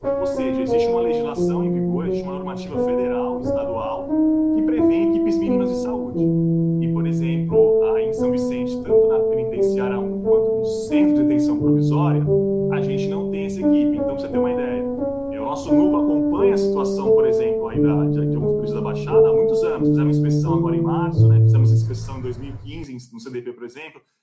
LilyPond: \new Staff \with { instrumentName = "tuba" } { \time 4/4 \tempo 4 = 88 cis'8 c'8 ais4 f4 fis4 | b4 cis'4 dis'4 e'4 | b4 e2 a4 | b4 a4 g4 a4 |
d'4 d4 g2 | d'8 cis'8 b4 cis'4 d'4 | g4 a4 d4 gis4 | a4 d4 e4 a,4 | }